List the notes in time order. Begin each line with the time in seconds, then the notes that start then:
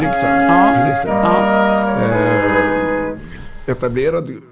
0.00 C#4 G#4 F5
1.05 G3 A#3 A#4 D#5
1.86 C#5
2.09 G#3 D#4 G#4 B4